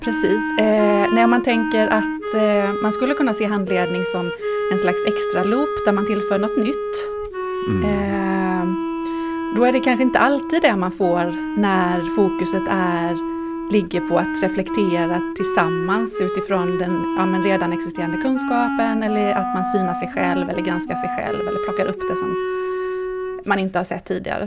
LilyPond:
\new Staff \with { instrumentName = "clarinet" } { \time 4/4 \tempo 4 = 82 dis'4 f'4 dis'4 gis'4~ | gis'4 ais'4 gis'2~ | gis'2 fis'4 e'4~ | e'2. dis'4 |
e'2. dis'4 | e'4 fis'4 gis'8 fis'8 e'4~ | e'8 dis'8 cis'4 b4. cis'8 | dis'8 b8 gis'4 fis'2 | }